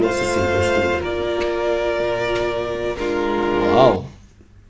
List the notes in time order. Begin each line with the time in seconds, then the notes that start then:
0.00 A3 F4 C5 F5
1.00 A#3 A#4 D5
1.99 A#2
2.95 G#3 D4 F4 A#4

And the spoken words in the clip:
לא עושה סילבסטר בערב. וואו.